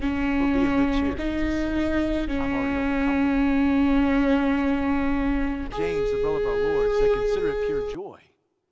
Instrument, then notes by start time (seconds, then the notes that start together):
viola
0.00 C#4
1.18 D#4
2.27 C#4
5.71 G#4